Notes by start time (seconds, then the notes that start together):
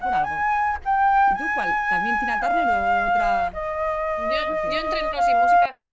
0.00 F#5
0.23 G#5
0.85 G5
1.34 G#5
2.41 F5
3.52 D#5
5.15 F5